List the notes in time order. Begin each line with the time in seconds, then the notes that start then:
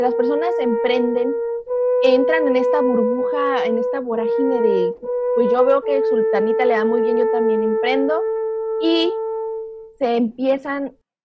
0.00 A#4
1.66 B4
4.12 A#4
5.02 B4
5.83 A4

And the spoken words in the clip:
las personas emprenden, entran en esta burbuja, en esta vorágine de, pues yo veo que Sultanita le da muy bien, yo también emprendo, y se empiezan